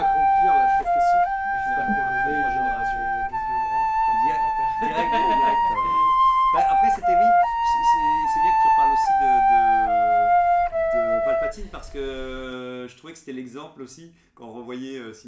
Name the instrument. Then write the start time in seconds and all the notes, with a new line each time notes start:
flute
0.00 G5
0.84 F5
1.24 G5
3.31 A5
4.94 A#5
5.74 C6
6.56 G5
7.02 F5
7.42 A#5
8.24 A5
9.06 G5
9.87 F5
10.71 E5